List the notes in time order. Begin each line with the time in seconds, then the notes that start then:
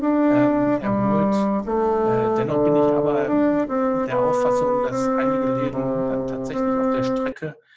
0.00 D4
0.81 G3
1.65 A3
2.47 D3
3.26 D4
3.68 C4
4.09 B3
4.89 C4
5.71 C3
6.51 C4